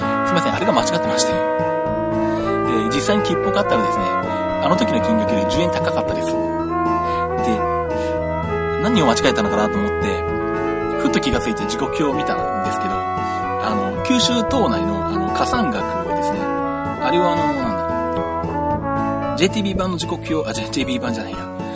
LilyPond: \new Staff \with { instrumentName = "trombone" } { \time 4/4 \tempo 4 = 99 cis'4 dis'2. | g'4 gis'8 g'8 f'4 dis'4~ | dis'2. f'4 | fis'8 f'8 dis'4 gis'2~ |
gis'1 | fis'2. e'4~ | e'4 fis'4 e'8 d'8 cis'4 | d'4 e'4. d'8 cis'4 | }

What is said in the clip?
すいません、あれが間違ってまして。で、実際に切符を買ったらですね、あの時の金額より10円高かったです。で、何を間違えたのかなと思って、ふっと気がついて時刻表を見たんですけど、あの、九州島内のあの加算額ですね。あれはあの、なんだ、JTB 版の時刻表、あ、JTB 版じゃないや。